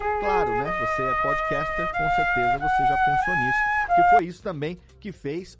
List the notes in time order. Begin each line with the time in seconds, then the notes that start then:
0.00 G#4
0.64 D#5
1.93 F5
2.59 F#5
3.21 G#5
3.88 F5